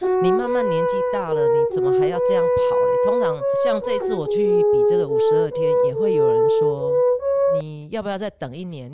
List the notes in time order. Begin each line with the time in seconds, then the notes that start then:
0.01 F#4
0.42 B4
1.28 A#4
1.70 F#4
2.12 B4
3.38 C#5
3.81 B4
4.00 F#4
4.23 G#4
5.07 A4
5.51 B4
5.92 A4
6.77 B4
7.19 C#5